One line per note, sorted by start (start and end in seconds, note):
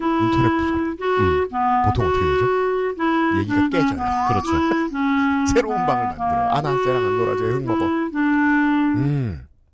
0.00 0.97 E4
0.97 1.47 F#4
1.50 1.96 B3
1.96 2.94 F#4
2.95 3.44 E4
3.46 3.69 D4
3.69 3.93 C#4
3.95 4.43 B3
4.43 4.90 E4
4.90 5.64 C#4
5.65 6.14 B3
6.15 6.63 A#3
6.63 7.61 F#4
7.63 8.10 E4
8.10 9.08 D4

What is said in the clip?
인터넷 부서래. 음. 보통 어떻게 되죠? 얘기가 깨져요. 그렇죠. 새로운 방을 만들어요. 아나 쟤랑 안 놀아 쟤흙 먹어. 음.